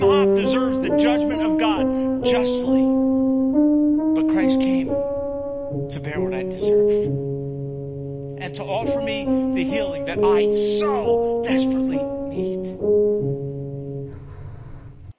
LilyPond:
\new Staff \with { instrumentName = "tuba" } { \time 4/4 \tempo 4 = 136 g4 c'4 d'4 dis'4 | c'4 b4 c'2 | d'4 dis'4 c'4 cis'4~ | cis'4 cis4 fis4 gis4 |
cis1 | cis'4 c'4 cis'4 gis4~ | gis4 ais4 c'4 cis'4 | fis4 gis4 cis2 | }